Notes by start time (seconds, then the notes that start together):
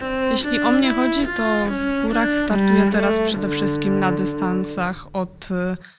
0.00 C4
0.43 D4
0.82 E4
1.25 F4
1.68 C#4
2.11 D4
2.50 G3
2.91 A3
3.35 D3